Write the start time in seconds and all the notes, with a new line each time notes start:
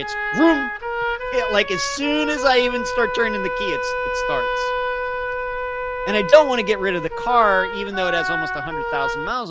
0.00 G#4
0.81 A#4
1.19 B4
1.59 C#5
2.01 A#4
2.35 B4
7.10 A#4
7.92 F#4
8.69 A#4